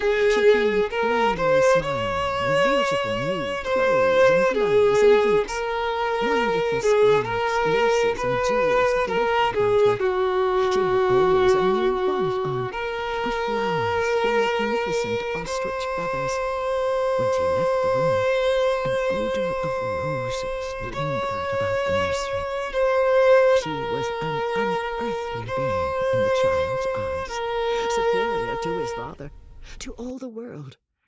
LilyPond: \new Staff \with { instrumentName = "violin" } { \time 4/4 \tempo 4 = 66 gis'4 ais'8 c''8 cis''2 | c''4 gis'4 ais'4. gis'8 | ais'4 b'4 ais'8 gis'8 fis'4~ | fis'2 ais'2~ |
ais'4 c''2.~ | c''2. cis''4~ | cis''4 c''4 ais'2 | c''2 ais'2 | }